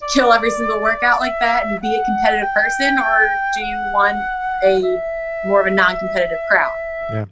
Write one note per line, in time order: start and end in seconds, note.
0.00 1.19 D5
1.19 1.79 E5
1.81 2.40 F#5
2.40 3.59 G5
3.59 4.79 F#5
4.81 7.21 E5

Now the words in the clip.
kill every single workout like that and be a competitive person, or do you want a more of a non-competitive crowd? Yeah.